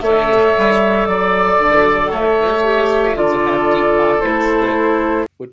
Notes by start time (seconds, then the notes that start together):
0.00 A3 A4 C#5 E5
0.57 G3
1.05 F#3 D5
1.58 D3
2.10 A3 C#5 E5
2.63 G4
3.14 D3 F4 A4 D5
4.20 A3 E4 C5